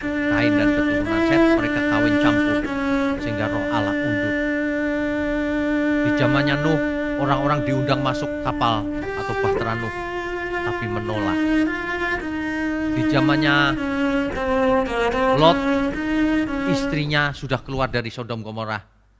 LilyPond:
\new Staff \with { instrumentName = "cello" } { \time 4/4 \tempo 4 = 113 d'2 e'4 d'4~ | d'4 cis'4 d'2~ | d'1~ | d'1~ |
d'4 g'4 f'2~ | f'4 dis'4 f'4 dis'4~ | dis'2 cis'4 c'4 | ais8 c'8 cis'4 dis'4 cis'4 | }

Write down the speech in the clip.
Kain dan keturunan Set, mereka kawin campur sehingga roh Allah undur. Di zamannya Nuh, orang-orang diundang masuk kapal atau bahtera Nuh, tapi menolak. Di zamannya Lot, istrinya sudah keluar dari Sodom Gomorrah,